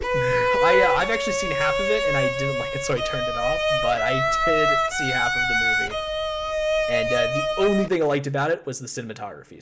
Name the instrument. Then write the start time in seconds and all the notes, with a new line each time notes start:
violin
0.02 B4
0.98 C#5
2.97 D#5
3.96 E5
4.90 F#5
5.91 D#5